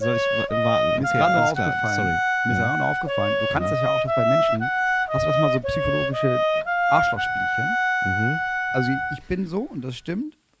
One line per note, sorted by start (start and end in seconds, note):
0.00 0.49 C#5
0.49 1.00 D#5
1.02 1.53 F5
1.54 3.06 F#5
3.06 3.57 C#5
3.58 4.06 D#5
4.06 4.57 E5
4.59 5.07 F#5
5.07 5.59 D#5
5.63 6.12 C#5
6.12 6.63 D#5
6.64 7.15 F5
7.15 9.20 F#5